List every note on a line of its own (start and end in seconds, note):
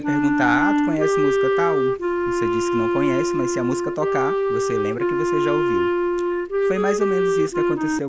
0.00 0.97 D4
0.97 1.97 G4
1.99 3.98 F4
3.98 4.97 G4
4.97 6.47 F4
6.49 6.74 G4
6.74 6.98 G#4
6.98 7.48 G4
7.52 7.75 F4
7.75 7.99 D#4